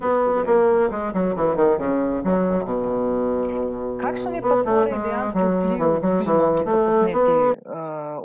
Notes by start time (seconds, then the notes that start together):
0.00 B3
0.45 A#3
0.91 G#3
1.13 F#3
1.36 E3
1.56 D#3
1.78 C#3
2.24 F#3
2.64 B2
4.41 B3
4.64 A3
4.90 G#3
5.33 F#3
5.77 E3
6.01 F#3
6.24 E3
6.64 A3
7.12 B3